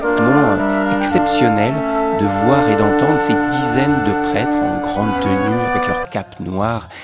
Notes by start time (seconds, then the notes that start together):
0.00 A#3 D4 F4 D5
0.29 A3
0.56 G3 A#4 E5
0.84 F5
0.98 G5
1.10 D3 A4 F5
1.65 A3 C#4 E5
2.20 D3 D4 F5
2.77 F#5
4.42 D4
4.94 B3 C#4 B4
5.24 C#5
5.50 B3 D5